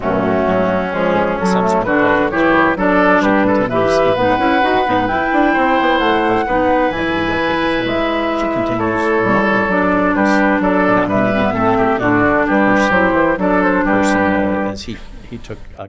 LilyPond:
<<
  \new Staff \with { instrumentName = "flute" } { \time 4/4 \tempo 4 = 130 fis'2 gis'4 a'4 | b'4 cis''4 d''4 b'4 | e''4 fis''2 g''4~ | g''4 fis''2 gis''4~ |
gis''4 e''2 cis''4~ | cis''4 d''4 b'4 d''4 | e''2 d''4 b'4 | c''4 d''8 c''8 b'2 | }
  \new Staff \with { instrumentName = "oboe" } { \time 4/4 cis'1 | fis'4 g'4 a'4 g'8 a'8 | b'1 | c''2 b'2~ |
b'2. a'4~ | a'2 g'4 a'4 | b'4 a'8 g'8 fis'4 g'4~ | g'4 a'4 g'2 | }
  \new Staff \with { instrumentName = "clarinet" } { \time 4/4 a2 gis4 fis8 a8 | d'4 e'4 d'2 | g'4 dis'8 e'8 fis'8 dis'8 e'4~ | e'2 dis'4 e'4~ |
e'1~ | e'4 d'2.~ | d'8 c'16 b16 c'4 d'2 | e'4 d'2. | }
  \new Staff \with { instrumentName = "bassoon" } { \time 4/4 fis,4 fis4 f4 fis4 | d4 e4 fis4 g4 | e4 b8 cis'8 dis'8 b8 e'8 d'8 | c'8 b8 a4 b4 e4~ |
e4 gis2 a4 | g4 fis4 g4 fis4 | g4 a4 d4 g4 | fis8 e8 fis4 g2 | }
>>